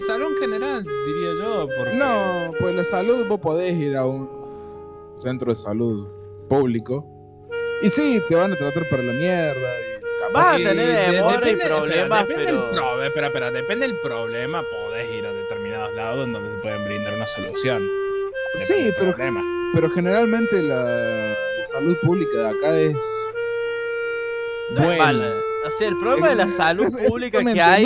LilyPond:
\new Staff \with { instrumentName = "clarinet" } { \time 4/4 \tempo 4 = 72 g'4 gis'4 c''4 ais'4 | gis'1~ | gis'4 ais'4 c''2 | ais'1~ |
ais'1 | d''4 g'4 c''4 f'4 | ais'4 c''4 ais'8 gis'8 g'8 a'8 | ais'2 a'4 f'4 | }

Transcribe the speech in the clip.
salud en general, diría yo. Porque... No, pues la salud vos podés ir a un centro de salud público. Y sí, te van a tratar para la mierda. Y Vas a tener de- demora y espera, problemas, depende pero. pro- espera, espera, depende del problema, podés ir a determinados lados en donde te pueden brindar una solución. Depende Sí, del pero, problema. pero generalmente la salud pública de acá es. No es buena. mala. O sea, el problema de la Es- salud es- pública que hay